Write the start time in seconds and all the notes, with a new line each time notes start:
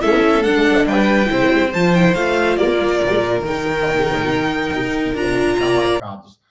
0.00 C#4 E4 A4 E5
0.42 D4 F#5
0.86 G3 B4 G5
1.26 C4 E4 C5
1.73 F3 F4 A5
1.94 E4 G5
2.14 A3 F4 F5
2.56 A#3 A#4 D5
3.02 A#2
3.41 D#3 D#4 G5
4.72 D#4
5.14 D4 F4 A#5
5.58 A#3 D5